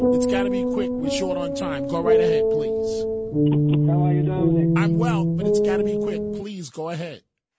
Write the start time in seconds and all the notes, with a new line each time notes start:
0.00 B3
1.02 C#4
2.03 A3
3.32 D3
4.37 E3
5.39 G#3